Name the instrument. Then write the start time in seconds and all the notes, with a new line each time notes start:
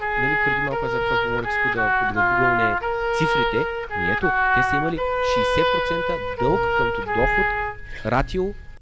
oboe
0.00 G#4
0.71 A#4
1.43 G#4
1.76 F#4
2.14 F4
2.80 A#4
3.90 G#4
4.21 F#4
4.97 B4
6.37 A#4
7.06 G#4